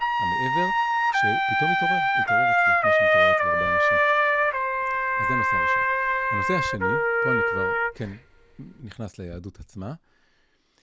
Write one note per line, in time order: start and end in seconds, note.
0.00 1.13 A#5
1.13 2.26 G5
2.26 2.83 F5
2.83 3.39 D#5
3.39 4.52 D5
4.52 6.79 C5
6.80 7.93 A#4